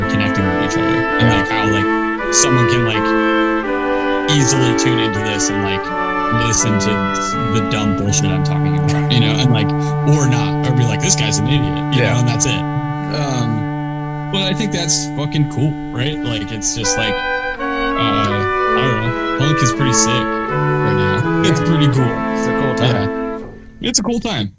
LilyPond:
<<
  \new Staff \with { instrumentName = "oboe" } { \time 4/4 \tempo 4 = 82 a'2. d''4 | c''4 b'4 a'2 | d''4 e''2 fis''4~ | fis''1~ |
fis''1~ | fis''2. g''4 | fis''8 e''8 d''4 e''8 d''8 cis''4 | b'2 a'2 | }
  \new Staff \with { instrumentName = "trumpet" } { \time 4/4 e'2 a'4 b'4 | a'4 g'2 fis'8 g'8 | a'4 b'4 a'2~ | a'1~ |
a'1~ | a'2. b'4 | cis''4 b'2 a'4~ | a'4 gis'4 e'2 | }
  \new Staff \with { instrumentName = "viola" } { \time 4/4 c'8 d'8 e'8 d'8 e'4 f'4 | e'4 d'4 e'4 d'4~ | d'2 cis'4 d'4~ | d'1~ |
d'1~ | d'1 | cis'4 fis'4 e'2 | fis'4 e'8 d'8 c'2 | }
  \new Staff \with { instrumentName = "double bass" } { \time 4/4 a8 b8 c'8 b8 c'8 a8 gis4 | a4 b4 cis'4 d'4 | fis4 g4 a4 d4~ | d1~ |
d1~ | d2 d'4 b4 | ais4 b8 a8 gis4 a4 | d4 e4 a2 | }
>>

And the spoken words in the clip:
are connecting with each other and Yeah. like how like someone can like easily tune into this and like listen to the dumb bullshit I'm talking about, you know, and like or not, or be like, this guy's an idiot, you Yeah. know, and that's it. Um but I think that's fucking cool, right? Like it's just like uh I don't know. Punk is pretty sick right now. It's pretty cool. it's a cool time. Yeah. It's a cool time.